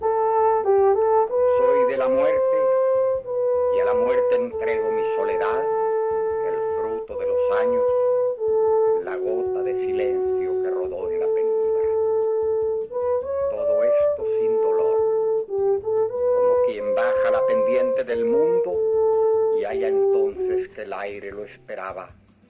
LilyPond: \new Staff \with { instrumentName = "horn" } { \time 4/4 \tempo 4 = 93 a'4 g'8 a'8 b'4 c''4~ | c''4 b'2 a'4~ | a'2. b'4~ | b'4 a'4 fis'2~ |
fis'4 a'2. | b'8 cis''8 d''4 a'2 | g'8 a'8 b'4 c''2 | ais'4 a'4. g'4 fis'8 | }